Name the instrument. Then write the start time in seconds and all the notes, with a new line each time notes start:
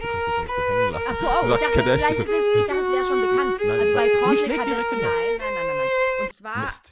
violin
0.00 A#4
0.48 B4
0.91 A#4
2.26 G#4
2.70 F#4
3.58 G#4
4.49 A#4
5.39 C5